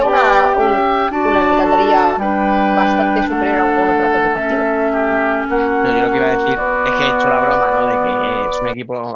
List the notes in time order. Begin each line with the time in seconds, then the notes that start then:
0.00 B3 G4 D5 G5
0.55 C#4 E5
1.09 D4 F#4 D5 A5
1.63 A4
2.16 G3 D4 B4 G5
3.28 A3 A4 F#5
4.34 C#4 E5
4.92 G4
5.48 A#3 F#4 F#5
6.56 B3 D5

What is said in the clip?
una, una alcantarilla bastante superior a algunos ratos de partido. No, yo lo que iba a decir es que he hecho la broma, ¿no? De que es un equipo,